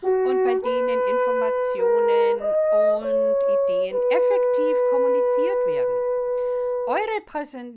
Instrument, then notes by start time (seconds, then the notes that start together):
horn
0.02 F#4
0.62 B4
1.78 A#4
2.40 D#5
3.01 C#5
3.91 B4